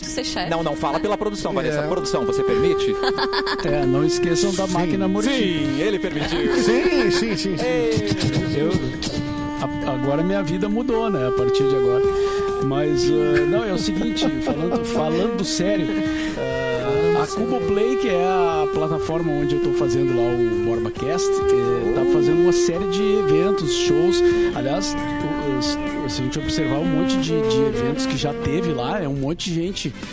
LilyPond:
\new Staff \with { instrumentName = "viola" } { \time 4/4 \tempo 4 = 66 dis'2 g'2 | f'4 dis'2 f'4 | dis'2 d'2 | g'2 f'4 dis'4 |
ais4 dis'4 ais'8 gis'8 g'4~ | g'4 f'2 g'4 | f'4 g'4 f'4 d'4~ | d'4 dis'8 c'8 a8 ais16 c'16 ais4 | }